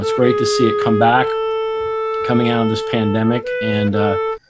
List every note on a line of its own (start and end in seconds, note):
0.00 0.20 A4
0.20 1.12 G#4
1.13 3.43 A4
3.43 3.89 B4
3.91 4.37 A4